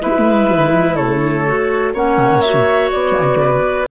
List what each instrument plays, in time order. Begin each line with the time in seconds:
0.00 bassoon G#3, clarinet E4, oboe B4, flute E5
0.95 bassoon A3, oboe A4, flute C#5
1.46 clarinet F#4
1.93 bassoon A#3, clarinet C#4, oboe C#5, flute F#5
2.41 clarinet F#4, flute E5
2.90 bassoon B3, flute D5
3.40 oboe B4